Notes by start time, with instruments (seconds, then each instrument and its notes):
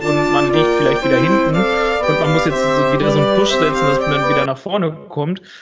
0.00 bassoon D4, viola F4, flute D5, violin A5
0.52 bassoon A#3, violin G5
1.01 bassoon C4, viola E4, flute C5
1.52 viola A4, flute D5, violin F5
1.98 bassoon B3, viola G4, violin G5
2.24 violin F5
2.49 bassoon C4, flute C5, violin E5
2.99 bassoon G3, flute B4, violin D5
3.48 bassoon C4, flute C5, violin E5
3.73 violin F5
3.99 flute D5, violin G5
4.20 bassoon B3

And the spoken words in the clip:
und man liegt vielleicht wieder hinten und man muss jetzt wieder so einen Push setzen, dass man wieder nach vorne kommt.